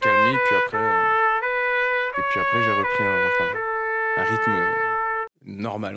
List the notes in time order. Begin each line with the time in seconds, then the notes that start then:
0.01 C5
0.32 B4
0.72 A4
1.41 B4
2.13 C#5
2.83 B4
3.54 A4